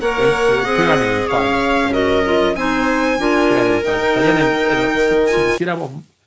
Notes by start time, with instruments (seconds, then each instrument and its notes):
0.00 bassoon A#3, clarinet A#4, viola C#5, violin F#5
0.63 bassoon C4, clarinet G#4, viola D#5
1.27 bassoon C#4, viola C#5, violin F5
1.91 clarinet F#4, viola A#4, violin D#5
2.24 clarinet F4
2.55 bassoon C4, clarinet D#4, viola C5, violin G#5
3.18 bassoon D4, clarinet F4, viola A#4
3.83 bassoon D#4, clarinet D#4, violin G5
4.93 bassoon D#3
5.26 clarinet F4, violin G#5